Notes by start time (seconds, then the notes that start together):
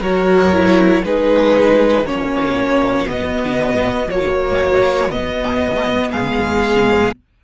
0.00 F#3 F#4 A#4 C#5
0.53 E4
1.03 G#3 D#4 G#4 B4
2.04 A#3 C#4 F#4 C#5
3.06 B3 D#5
4.09 F#3 A#3 C#5
5.10 B3 D#5
6.11 G#3 G#4 F5